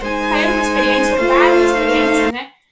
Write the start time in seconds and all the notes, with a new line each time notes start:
0.00 G#3 D#4 C5 G#5
1.17 A3 F4 F5
1.74 D#4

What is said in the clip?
ter uma experiência ou dar uma experiência, né?